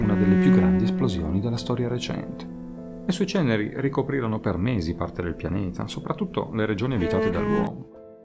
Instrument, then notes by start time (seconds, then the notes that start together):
cello
0.02 F#3
1.34 B3
6.99 A3
7.36 G#3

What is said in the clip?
una delle più grandi esplosioni della storia recente. Le sue ceneri ricoprirono per mesi parte del pianeta, soprattutto le regioni abitate dall'uomo.